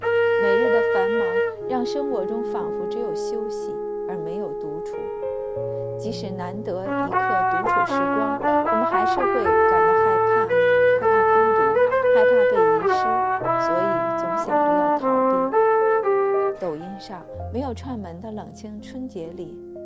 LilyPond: \new Staff \with { instrumentName = "trombone" } { \time 4/4 \tempo 4 = 116 ais'2. gis'4~ | gis'1~ | gis'1~ | gis'4~ gis'16 cis'8 fis'4 f'8 cis'8.~ |
cis'16 d'8 e'8 fis'8 g'8 a'4.~ a'16~ | a'16 b'4 a'4. b'16 c''16 b'8.~ | b'16 a'8 g'16 fis'4 e'2 | d'4 c'4 a'4 g'4 | }